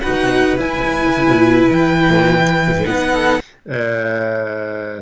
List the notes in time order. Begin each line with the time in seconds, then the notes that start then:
0.00 D#4 F#4 B4 F#5
0.57 E4 G#5
1.70 E3 G5
2.85 B3 D#4 F#5
3.11 A4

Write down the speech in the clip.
på tangenterna eller något sånt där. Mm. Mm, Precis eh,